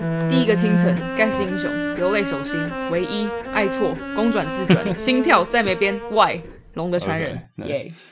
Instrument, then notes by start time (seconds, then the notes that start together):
cello
0.00 E3
0.46 F3
1.00 C4
1.48 D4
1.99 C#4
2.47 D4
2.68 C4
2.95 A#3
3.44 C4
3.98 C#4
4.43 C4
4.69 A#3
4.96 A3
5.45 A#3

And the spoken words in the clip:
第一个清晨，盖世英雄.流泪手心，唯一，爱错，公转自转，心跳再没边，Why？龙的传人，耶！